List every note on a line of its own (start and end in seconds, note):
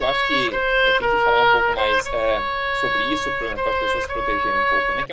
0.00 0.51 C#5
0.51 1.01 C5
1.01 1.77 A#4
1.77 2.02 C5
2.04 3.56 C#5
3.56 4.07 C5
4.08 5.06 C#5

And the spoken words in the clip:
eu acho que a gente tem que falar um pouco mais é, sobre isso para as pessoas se protegerem um pouco, né? Que